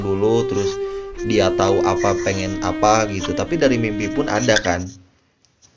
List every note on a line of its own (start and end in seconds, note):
0.00 1.14 G4
1.16 2.30 F4
2.30 3.17 D#4
3.19 3.45 D4
3.45 4.60 D#4